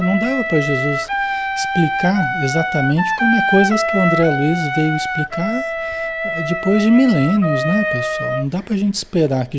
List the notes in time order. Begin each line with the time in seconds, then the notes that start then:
0.00 E5
1.08 G5
2.14 F#5
2.97 A5
3.18 G5
3.70 E5
4.22 F#5
5.31 E5
7.41 D#5